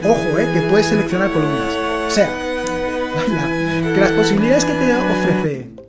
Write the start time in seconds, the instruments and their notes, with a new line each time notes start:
0.00 cello E3, viola E4, violin G#4 G#5
1.08 cello A3, violin C#5 F#5
2.19 cello B3, viola D#4, violin B4
3.28 cello E3, viola E4, violin G#5
3.82 violin A4 F#5
4.36 viola D4, violin B4 G#5
4.92 cello F#3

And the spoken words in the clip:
Ojo, eh, que puedes seleccionar columnas. O sea, vaya, que las posibilidades que te ofrece